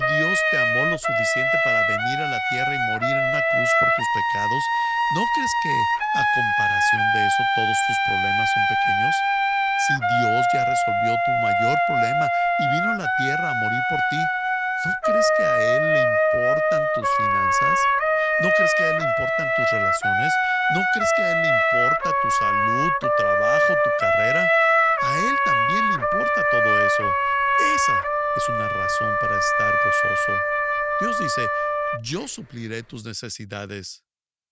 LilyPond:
\new Staff \with { instrumentName = "trumpet" } { \time 4/4 \tempo 4 = 60 dis''4 e''4 fis''4 e''4 | ais''2 gis''4 g''4~ | g''2 f''2~ | f''4 fis''2 dis''4~ |
dis''4 cis''4 dis''4 e''4 | fis''4 e''4 cis''4 d''4 | e''4 cis''4 d''4 cis''4 | d''1 | }